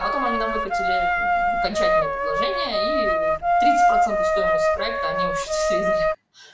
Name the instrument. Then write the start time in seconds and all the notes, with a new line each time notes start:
flute
0.00 C#5
0.69 F5
1.72 D#5
2.01 C#5
2.70 D#5
3.41 F5
4.08 D#5
4.77 C#5
5.46 D#5